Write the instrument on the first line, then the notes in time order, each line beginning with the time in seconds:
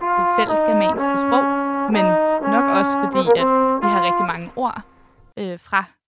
trombone
0.00 F4
0.47 D#4
0.96 C#4
1.93 D#4
2.41 C#4
3.12 C4
3.24 A#3
3.37 C4
3.81 F4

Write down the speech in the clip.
det fælles germanske sprog, men nok også fordi, at vi har rigtig mange ord øh, fra